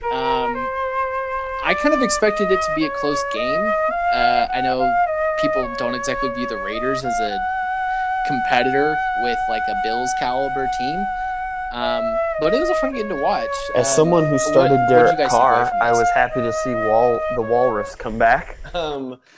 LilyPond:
\new Staff \with { instrumentName = "flute" } { \time 4/4 \tempo 4 = 107 ais'4 c''2 d''4 | dis''4 cis''4 dis''4 f''4 | fis''8 f''8 dis''4 cis''2 | dis''8 f''8 fis''2.~ |
fis''1~ | fis''4 e''4 dis''4 cis''4~ | cis''4 dis''4 f''4 fis''4 | f''4 dis''2 cis''4 | }